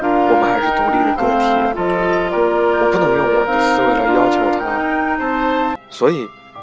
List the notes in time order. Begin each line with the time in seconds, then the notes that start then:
0.00 D4 F4 A#4 F5
0.55 D#4 G5
0.63 D#4
0.88 D4
1.16 A3 C4 C5 F5
1.73 F3 F4 A4 D#5
2.30 A#3 A#4 D5
3.45 C4 D#4 F5
4.05 D4 F4
4.58 D#4 G5
4.66 D#4
5.18 C4 C5 A5